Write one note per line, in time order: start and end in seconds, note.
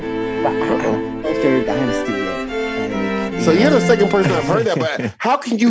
0.00 1.24 A2
0.00 1.24 C4
0.00 1.23 E4
0.00 1.22 A4
1.22 1.66 A3
1.22 1.65 E4
1.22 1.85 A4
1.22 1.64 C5
1.67 2.09 B3
1.67 2.07 D4
1.67 2.04 D5
1.85 2.47 G4
2.04 4.13 C4
2.04 2.47 C4
2.04 2.46 E5
2.47 2.89 A3
2.47 2.89 A4
2.47 2.89 F5
2.89 3.31 G3
2.89 3.30 A#4
2.89 3.31 E5
3.30 4.13 F3
3.30 4.13 A4
3.30 4.54 F5
4.13 4.54 A#3
4.13 4.54 C#4
4.13 4.54 A#4